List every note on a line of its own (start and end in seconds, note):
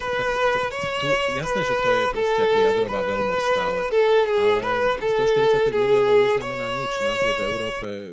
0.00 0.70 B4
0.70 1.42 C#5
1.42 2.13 B4
2.14 2.86 A4
2.88 3.90 B4
3.90 4.26 A4
4.26 4.62 G#4
4.62 4.98 B4
5.01 5.71 A4
5.71 6.40 G#4
6.40 7.83 C#5